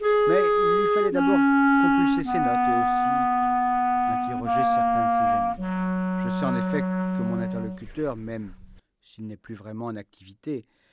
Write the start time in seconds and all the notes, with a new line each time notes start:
0.00 G#4
1.11 C#4
2.23 B3
4.43 A#3
5.57 F#3